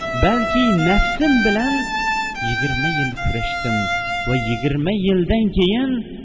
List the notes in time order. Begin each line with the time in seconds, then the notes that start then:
0.00 E5
0.78 F5
1.20 G5
1.59 A5
2.34 G5
3.16 F5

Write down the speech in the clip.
balki nafsim bilan yigirma yil kurashdim va yigirma yildan keyin